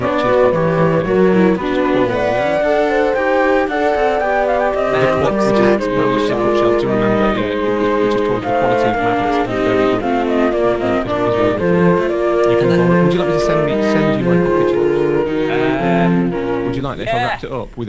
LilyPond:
<<
  \new Staff \with { instrumentName = "flute" } { \time 4/4 \tempo 4 = 114 d''4 cis''2 b'4 | fis''2 g''4 fis''4 | g''8 f''16 g''16 dis''4 d''4 c''4 | d''4 dis''4 c''2 |
f''2 dis''4 f''8 dis''8 | d''8 dis''8 d''4 c''4 d''4 | c''4 d''4 dis''4 c''4 | ais'2 a'4 ais'4 | }
  \new Staff \with { instrumentName = "horn" } { \time 4/4 cis''8 b'4. ais'4 fis'4 | d''4. c''4. d''4~ | d''4. c''8 ais'4 gis'4 | ais'2 gis'2 |
c''4 ais'8 gis'8 g'4 f'4~ | f'4 ais'4 a'4 ais'4~ | ais'8 a'8 ais'2 gis'4~ | gis'4 fis'4 f'2 | }
  \new Staff \with { instrumentName = "viola" } { \time 4/4 d'8 fis'8 g'4 fis'8 e'8 d'4 | b'4 a'4 g'4 a'4 | g'2~ g'8 f'8 dis'4 | f'4 dis'2.~ |
dis'4 d'4 dis'4 c'4 | ais8 c'8 d'8 dis'8 f'2~ | f'2 dis'4 f'4~ | f'4 dis'4 c'4 cis'4 | }
  \new Staff \with { instrumentName = "cello" } { \time 4/4 b4 e4 fis4 b4~ | b8 cis'8 d'4 dis'4 d'8 c'8 | b4 c'4 g4 gis4~ | gis4 g4 gis2 |
a4 ais4 c'4 a4 | ais4 ais,4 f8. a16 ais4 | f4 ais8 a8 g4 f8 dis8 | d4 dis4 f4 ais,4 | }
>>